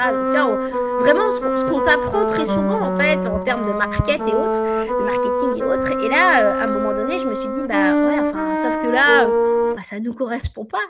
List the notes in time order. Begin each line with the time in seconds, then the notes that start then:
0.02 C4
0.70 B3
1.40 C4
1.74 B3
2.11 A3
2.46 G3
2.79 F#3
3.45 G#3
4.18 A3
4.86 B3
5.58 C4
7.71 D4
8.34 D#4
9.06 A#3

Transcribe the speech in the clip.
Donc, tu vois, vraiment, ce qu'on t'apprend très souvent, en fait, en termes de market et autres, de marketing et autres. Et là, euh, à un moment donné, je me suis dit, bah ouais, enfin, sauf que là, bah, ça ne nous correspond pas.